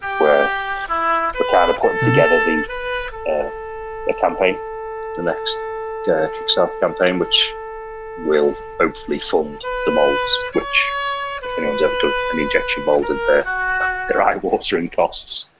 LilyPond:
\new Staff \with { instrumentName = "oboe" } { \time 4/4 \tempo 4 = 134 g'2 e'4 b'4 | a'2 b'4 a'4~ | a'1~ | a'1~ |
a'1~ | a'4. b'2 cis''8~ | cis''4. b'2~ b'8~ | b'4 ais'4 fis'2 | }